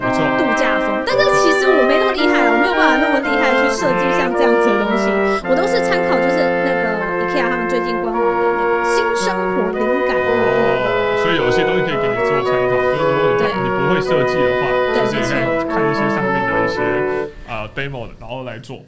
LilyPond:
<<
  \new Staff \with { instrumentName = "trumpet" } { \time 4/4 \tempo 4 = 111 c''2 d''4 dis''4 | f''4 g''4 f''4 c''4 | d''4 e''4 f''2~ | f''4 c''2 cis''4~ |
cis''2 dis''2 | e''4 fis''4 e''4 dis''4 | cis''2 dis''2 | e''4 cis''4 a'4 b'4 | }
  \new Staff \with { instrumentName = "oboe" } { \time 4/4 g'2 d''4. c''8 | ais'2 c''4 a'4 | ais'2 a'2~ | a'2. ais'4~ |
ais'2 b'2~ | b'2~ b'8 cis''4 b'8~ | b'4 ais'4 b'2~ | b'4 a'2. | }
  \new Staff \with { instrumentName = "horn" } { \time 4/4 dis'2 g'2 | f'4 dis'8 d'8 c'4 f'4~ | f'4 g'4 c'2~ | c'4 f'2.~ |
f'4 fis'2. | gis'4 fis'4 gis'8 fis'4. | gis'4 fis'2. | e'2 cis'4 fis'4 | }
  \new Staff \with { instrumentName = "bassoon" } { \time 4/4 c4 c'4 b4 c'4 | d'4 dis'4 a4 f4 | ais4 g4 f2~ | f2. ais4~ |
ais4 fis4 b4 ais4 | gis4 dis4 gis8 ais8 b4 | e4 fis4 b4. a8 | gis8 e8 a8 g8 fis8 e8 d4 | }
>>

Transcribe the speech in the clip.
没错，度假风，但是其实我没那么厉害啊，我没有办法那么厉害去设计像这样子的东西，我都是参考就是那个 IKEA 他们最近官网的那个新生活灵感日历。哦，所以有一些东西可以给你做参考，就是如果你不你不会设计的话，对其实也可以看一些上面的一些 啊、呃 demo，然后来做。